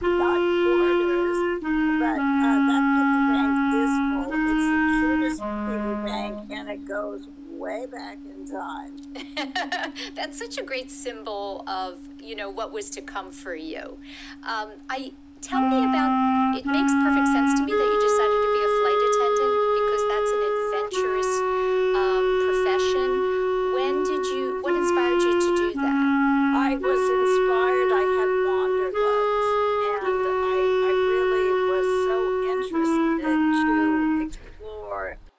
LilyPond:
\new Staff \with { instrumentName = "clarinet" } { \time 4/4 \tempo 4 = 56 f'4. dis'8 cis'2 | dis'4 gis4 cis'2~ | cis'1~ | cis'2~ cis'8 c'4 cis'8~ |
cis'8 gis'2. fis'8~ | fis'2. f'4 | cis'4 fis'2 gis'4 | fis'2~ fis'8 e'8 dis'4 | }